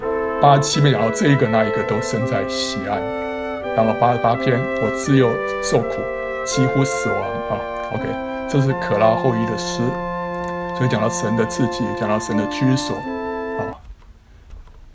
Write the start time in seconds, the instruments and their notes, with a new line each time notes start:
0.00 tuba A3, trombone C4, horn E4, trumpet A4
0.70 tuba G#3, trombone E4, horn B4, trumpet E5
1.44 tuba A3, trombone A4, horn C5
1.82 tuba B3
2.16 tuba C4, trombone G4
2.90 trombone A4, horn D5, trumpet F#5
3.61 tuba B3, trombone G4, trumpet G5
4.32 tuba C4, horn C5, trumpet E5
5.04 tuba G3, horn B4, trumpet D5
5.77 tuba A#3, horn C5, trumpet E5
6.49 tuba A3, trombone F4, trumpet F5
7.21 tuba A#3, horn D5, trumpet G5
7.95 tuba C4, trombone E4, horn C5
8.67 tuba F3, trombone F4, trumpet A5
11.56 tuba F4
12.27 tuba D4, horn D5
13.02 tuba C4, trombone E4, horn A4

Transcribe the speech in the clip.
八十七篇讲到这一个那一个都生在西安。然后八十八篇我自幼受苦，几乎死亡啊。OK，这是可拉后裔的诗。所以讲到神的自己，讲到神的居所，啊，